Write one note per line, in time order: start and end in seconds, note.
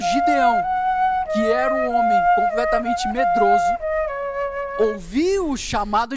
0.00 0.61 F5
0.61 1.25 F#5
1.25 1.88 D#5
1.89 2.50 F5
2.50 2.81 D#5
2.83 2.97 F5
2.97 3.12 F#5
3.16 3.79 F5
3.79 4.07 D#5
4.07 5.02 C#5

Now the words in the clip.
Gideão, que era um homem completamente medroso, ouviu o chamado